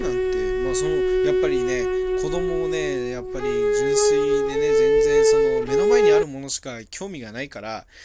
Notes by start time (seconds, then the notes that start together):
0.00 F#4
3.39 G#4
4.50 A4
5.67 G#4